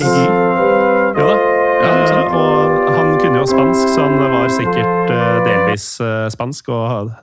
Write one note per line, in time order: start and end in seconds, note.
0.00 0.58 F3
0.00 1.14 C4
0.00 0.56 A4
0.00 1.14 F5
0.56 1.15 G3
0.56 1.14 B4
1.14 2.30 A3
1.14 3.45 F4
1.14 2.30 C5
1.14 2.29 D#5
2.31 3.46 B3
2.31 4.62 G4
2.31 3.46 D5
3.47 4.62 C4
3.47 4.63 E4
3.47 5.19 C5
4.62 5.74 F3
4.62 5.74 F4
4.62 5.17 A4
5.17 5.74 B4
5.17 5.74 D5